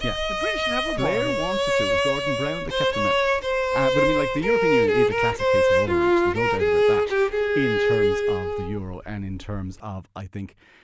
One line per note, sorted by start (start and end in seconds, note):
0.00 0.97 D#5
0.97 2.68 C#5
2.70 2.92 C5
2.92 3.41 C#5
3.41 4.39 C5
4.42 4.87 A#4
4.87 5.10 G#4
5.10 5.35 A#4
5.38 5.87 C5
5.87 6.34 F4
6.34 6.59 A#4
6.59 7.08 G#4
7.10 7.31 G4
7.31 8.77 G#4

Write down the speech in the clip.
Yeah. The British never Blair wanted to. It was Gordon Brown that kept them out. Uh, but I mean, like the European Union is a classic case of overreach. There's no doubt about that in terms of the euro and in terms of, I think,